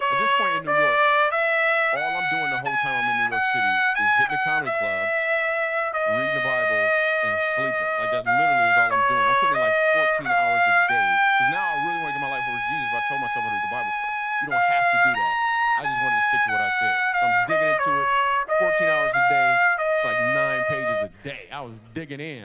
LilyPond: \new Staff \with { instrumentName = "trumpet" } { \time 4/4 \tempo 4 = 91 cis''4 d''4 e''4 fis''4 | gis''4 fis''4 gis''8 fis''8 e''4~ | e''4 dis''2.~ | dis''8 f''4 cis''4 dis''4 f''8~ |
f''8 g''4 gis''2~ gis''8~ | gis''2 f''4 ais''4 | gis''4 fis''4 f''8 dis''8 cis''4 | dis''4 f''4 dis''2 | }